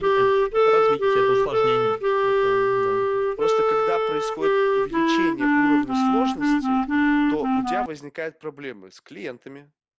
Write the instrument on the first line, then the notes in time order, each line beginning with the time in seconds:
clarinet
0.01 G4
0.51 A4
0.99 G4
1.49 A4
2.00 G4
3.37 A4
4.39 G4
4.89 E4
5.36 D4
5.85 C4
6.37 D4
6.60 C4
6.87 D4
7.40 C4
7.62 B3